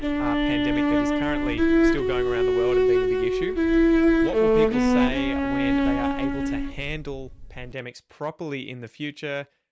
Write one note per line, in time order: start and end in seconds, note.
0.00 1.57 D4
1.57 1.96 E4
1.98 3.56 F#4
3.56 4.32 E4
4.32 4.72 A3
4.72 5.11 B3
5.13 6.71 C#4